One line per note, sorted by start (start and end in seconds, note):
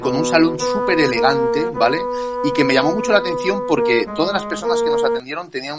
0.00 0.57 B2
0.58 1.14 B3
1.14 1.72 A#3
1.73 3.74 B3
3.74 4.03 A#3
4.06 4.62 G#3
4.62 5.20 A#3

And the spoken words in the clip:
Con un salón súper elegante, ¿vale? Y que me llamó mucho la atención porque todas las personas que nos atendieron tenían